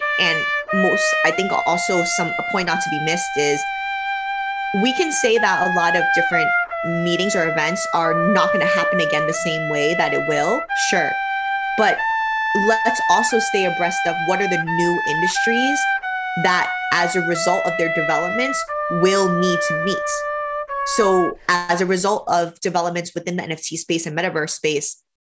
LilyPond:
\new Staff \with { instrumentName = "trumpet" } { \time 4/4 \tempo 4 = 90 d''4 dis''4 f''2 | g''1 | gis''4 g''8 f''8 e''2 | d''2 e''2 |
g''2 a''2 | g''2 a''4 g''4 | fis''2 e''2 | d''2. cis''4 | }